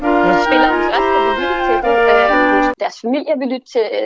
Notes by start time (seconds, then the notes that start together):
0.00 D4 F4 A#4 F5
0.44 D#4 G5
0.68 F4 G#5
0.91 E4 G4 C5 A#5
1.36 F4 G#5
1.60 G5
1.81 A#3 A#4 D5 F5
2.27 B3 D4 G5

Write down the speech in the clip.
ja. spillere hos os, der vil lytte til den. Øh, måske deres familie vil lytte til,